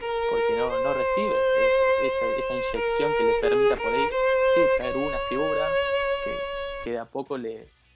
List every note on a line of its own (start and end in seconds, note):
0.00 0.69 A#4
0.69 2.74 C5
2.74 3.41 A#4
3.41 3.76 G#4
3.78 4.11 A#4
4.11 4.80 C5
4.81 6.86 C#5